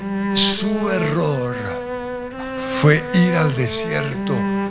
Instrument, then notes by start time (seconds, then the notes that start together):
cello
0.00 G3
0.56 A3
1.15 B3
2.31 C4
2.94 B3
3.52 A3
4.14 G3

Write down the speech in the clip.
su error fue ir al desierto